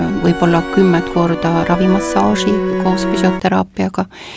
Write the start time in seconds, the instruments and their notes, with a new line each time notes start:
0.00 cello A#3, viola C#4, violin F#4 F#5
1.13 cello B3, viola D4, violin D5
1.69 viola E4, violin B4
2.28 cello F#3, viola F#4, violin C#5
2.84 viola E4, violin A#4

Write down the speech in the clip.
võib-olla kümmet korda ravimassaaži koos füsioteraapiaga